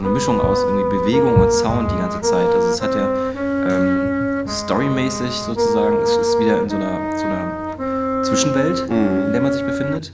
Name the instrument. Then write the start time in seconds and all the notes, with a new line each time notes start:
bassoon
0.02 B3
1.11 A#3
1.66 G#3
2.21 A#3
2.79 C4
3.33 C#4
4.45 G#3
5.55 A#3
6.68 D#4
7.77 C4
8.88 C#4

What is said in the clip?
eine Mischung aus irgendwie Bewegung und Sound die ganze Zeit. Also es hat ja ähm, storymäßig sozusagen, es ist wieder in so einer, so einer Zwischenwelt, mhm. in der man sich befindet.